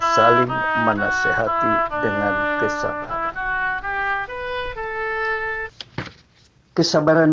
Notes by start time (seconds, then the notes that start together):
0.00 E4
0.48 D#4
0.96 F#4
1.45 E4
1.89 D4
3.08 E4
3.34 F#4
3.82 G4
4.28 B4
4.75 A4